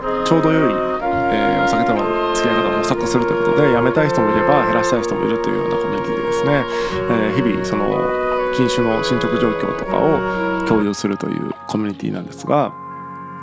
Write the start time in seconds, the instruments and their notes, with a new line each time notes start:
0.00 bassoon C4, oboe D#4, clarinet G#4, flute D#5
0.51 clarinet F#4
0.99 bassoon C#4, clarinet F4, oboe A#4, flute F5
1.94 bassoon A3, oboe C5, flute D#5
2.94 bassoon A#3, oboe A#4, flute C#5
3.94 bassoon F3, oboe A4, flute C5
4.94 bassoon A#3, oboe A#4, flute C#5
6.89 bassoon F#3, clarinet F#4
7.87 bassoon B3, oboe B4, flute D#5
8.38 flute C#5
8.86 bassoon E3, clarinet G#4
9.85 bassoon F#3, clarinet F#4, oboe A#4
10.34 clarinet E4